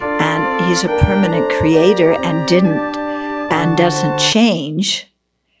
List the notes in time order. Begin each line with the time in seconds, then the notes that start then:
0.00 D4 F4 A4 D5
0.42 C4
0.85 A#3 D4 A#4 G5
1.28 A3 C5 A#5
1.71 A#3 G4 D5
2.17 C4
2.62 D4 A5
3.48 D3 F#4
3.90 C5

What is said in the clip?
and he's a permanent creator and didn't and doesn't change